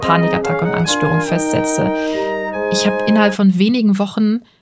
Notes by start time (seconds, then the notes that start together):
0.00 C4 F4 G#4 D#5
0.21 D#4
0.42 C#4 F5
0.63 D#4 F#5
0.84 D4 F4 A#4 G#5
1.26 D#4 G5
2.12 G3 A#5
2.51 G#3 C5 G#5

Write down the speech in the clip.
Panikattacke und Angststörung festsetzte, ich habe innerhalb von wenigen Wochen